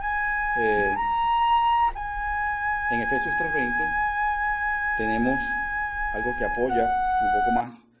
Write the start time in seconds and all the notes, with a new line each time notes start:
0.00 G#5
0.95 A#5
1.94 G#5
6.68 F#5